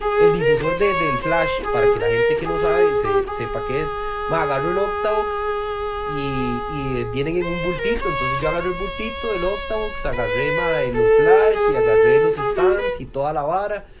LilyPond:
\new Staff \with { instrumentName = "viola" } { \time 4/4 \tempo 4 = 148 gis'4 ais'8 c''8 cis''4 c''4 | gis'4 ais'4 gis'4. g'8 | gis'1~ | gis'1~ |
gis'2~ gis'16 c''4 ais'8 cis''16~ | cis''8. c''8 cis''2~ cis''8.~ | cis''4 b'2 a'4~ | a'8 gis'8 a'4. gis'8 fis'8 b'8 | }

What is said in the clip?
el difusor de, del flash, para que la gente que no sabe se, sepa qué es. Mae, agarro el Octavox y, y vienen en un bultito. Entonces yo agarré el bultito del Octavox, agarré mae, los flash y agarré los stands y toda la vara.